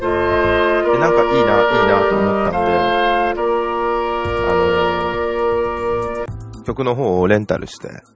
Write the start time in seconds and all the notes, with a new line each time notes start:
0.00 A3 F4 C5 D#5
0.84 A#3 A#4 D5
1.67 A3 G4
2.09 G3 D#5
2.51 A3 F4 C5 F5
3.35 A#3 A#4 D5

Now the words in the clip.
で、なんかいいな、いいなと思ったんで、あのー曲の方をレンタルして聴